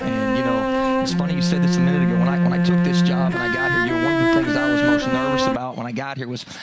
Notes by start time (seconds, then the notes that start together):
0.00 C4
1.09 F3
3.32 F4
3.88 E4
4.45 D4
5.01 C4